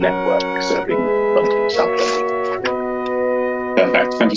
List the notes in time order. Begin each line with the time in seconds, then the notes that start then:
0.00 F#3 C#4 A#4 F#5
0.87 G#3 G#4 B4 E5
1.71 A#3 F#4 C#5
2.62 B3 B4 D#5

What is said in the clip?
Network serving London, South London. Perfect. Thank you